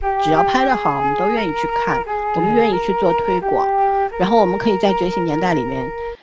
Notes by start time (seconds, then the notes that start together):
0.02 G4
0.68 G#4
1.36 A#4
2.06 G#4
2.72 A#4
3.41 G4
4.11 A#4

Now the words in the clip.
只要拍得好，我们都愿意去看，我们愿意去做推广，然后我们可以在觉醒年代里面